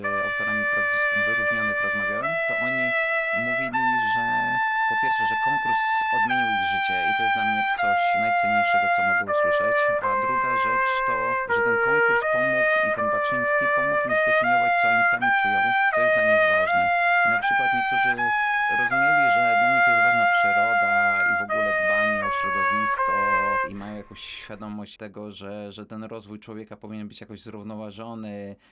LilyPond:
\new Staff \with { instrumentName = "trumpet" } { \time 4/4 \tempo 4 = 81 d''2. e''4~ | e''4 a''2.~ | a''8 g''2 f''4.~ | f''8 d''4 c''2 ais'8~ |
ais'8 dis''4 d''4. dis''8 f''8~ | f''8 g''4 dis''4 f''4 g''8~ | g''8 gis''4 f''2~ f''8~ | f''4 dis''4 cis''4 c''4 | }